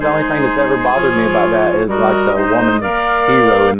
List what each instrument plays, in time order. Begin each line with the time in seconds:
0.00 bassoon G#3, clarinet D#4, oboe G#4, flute C5
0.93 bassoon F3, clarinet F4, flute C#5
1.86 bassoon G3, clarinet F#4, oboe A#4, flute D#5
2.33 bassoon G#3, clarinet D#4, oboe C5
2.80 bassoon A#3, clarinet A#4, oboe D5, flute F5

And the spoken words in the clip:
The only thing that's ever bothered me about that is like the woman hero in